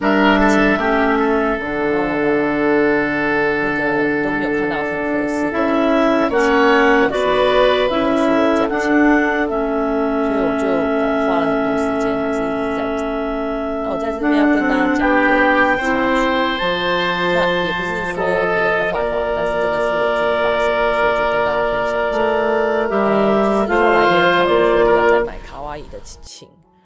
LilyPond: <<
  \new Staff \with { instrumentName = "clarinet" } { \time 4/4 \tempo 4 = 76 e''2 fis''2~ | fis''2. e''4 | fis''4 d''4 e''4 fis''4 | e''1~ |
e''2 fis''4 g''4~ | g''4 a''2 dis''4 | d''1~ | d''4 e''4 f''4 d''4 | }
  \new Staff \with { instrumentName = "oboe" } { \time 4/4 ais'8 a'8 g'8 a'2~ a'8~ | a'1 | cis''4 b'4. a'4.~ | a'1~ |
a'2. g'4 | c''2. a'4 | ais'1~ | ais'2 c''4. ais'8 | }
  \new Staff \with { instrumentName = "clarinet" } { \time 4/4 d'4 cis'4 d'2~ | d'2. e'4 | cis'4 fis'4 e'4 d'4 | cis'1~ |
cis'2 d'2 | e'4 f'2.~ | f'1~ | f'4 g'4 f'2 | }
  \new Staff \with { instrumentName = "bassoon" } { \time 4/4 g4 a4 d2~ | d2 d'4 cis'4 | ais4 b4 cis'4 d'4 | a1~ |
a2 d'8 c'8 b4 | c'4 f2. | ais1 | a4 g4 a8 f8 ais4 | }
>>